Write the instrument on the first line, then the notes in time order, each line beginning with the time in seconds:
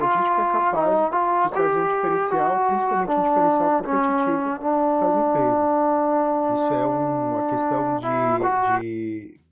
trombone
0.00 F4
0.73 D#4
1.11 F4
1.55 G4
2.30 F#4
3.06 D4
3.84 C#4
4.60 D4
8.02 E4
8.42 F#4